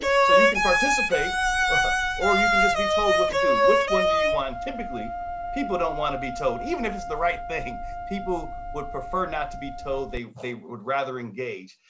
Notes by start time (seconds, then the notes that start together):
0.02 C#5
0.55 G#5
1.11 F#5
2.21 F5
2.74 D#5
3.32 C#5
3.87 D#5
4.42 F5